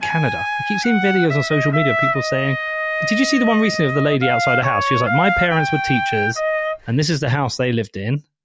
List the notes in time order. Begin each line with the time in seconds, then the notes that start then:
0.00 G#5
0.83 F#5
1.29 E5
1.49 D#5
1.72 E5
2.15 D#5
4.20 F5
4.63 C#5
5.06 F5
5.50 G5
6.35 D#5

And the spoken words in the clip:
Canada. I keep seeing videos on social media of people saying, "Did you see the one recently of the lady outside a house? She was like, my parents were teachers, and this is the house they lived in.